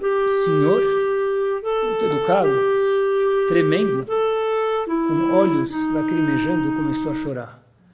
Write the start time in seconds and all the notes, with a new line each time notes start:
0.00 G4
1.62 A4
2.41 G4
4.07 A4
4.87 E4
5.68 D#4